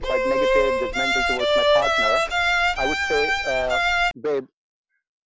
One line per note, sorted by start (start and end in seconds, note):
0.03 0.93 C5
0.93 1.38 F5
1.39 1.82 D5
1.82 2.28 E5
2.30 2.75 F5
2.75 3.67 G5
3.69 4.11 F5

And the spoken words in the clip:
quite negative, judgmental towards my partner, I would say, uh, babe,